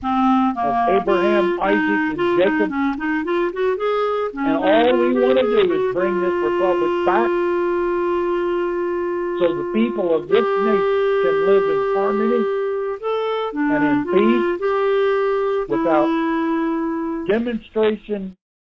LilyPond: \new Staff \with { instrumentName = "clarinet" } { \time 4/4 \tempo 4 = 111 c'4 ais4 f'4 dis'4 | f'8 dis'8 cis'8 dis'8 f'8 fis'8 gis'4 | cis'8 dis'8 f'8 g'8 gis'8 fis'8 f'4~ | f'1~ |
f'2. g'4~ | g'1 | a'4 d'4 f'4 g'4~ | g'4 e'2. | }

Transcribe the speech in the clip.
of Abraham, Isaac, and Jacob. And all we want to do is bring this republic back so the people of this nation can live in harmony and in peace, without demonstration,